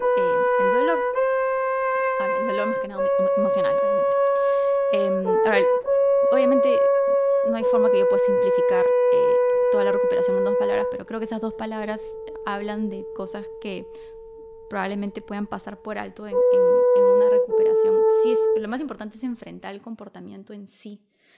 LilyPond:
\new Staff \with { instrumentName = "horn" } { \time 4/4 \tempo 4 = 103 b'2 c''2~ | c''4 cis''2.~ | cis''4 a'8 b'8 cis''2~ | cis''4 b'2.~ |
b'2. a'4~ | a'1~ | a'1 | b'2 a'2 | }